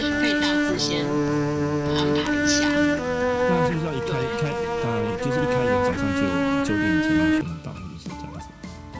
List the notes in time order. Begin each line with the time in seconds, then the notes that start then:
0.00 D4
0.76 D3
2.25 D4
2.98 B3
3.73 A#3
5.19 B3
5.95 C#4
6.67 D#4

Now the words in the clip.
可以大致先安排一下。那是不是要一开开，呃，就是一开园早上就九点以前就全到，就是这样子？